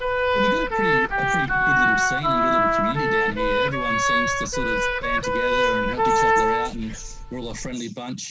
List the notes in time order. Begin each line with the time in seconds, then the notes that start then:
0.00 B4
0.70 A4
1.09 G4
1.47 F#4
2.22 E4
2.94 A4
3.35 B4
3.71 C#5
4.52 B4
5.01 C#5
5.22 B4
5.97 A4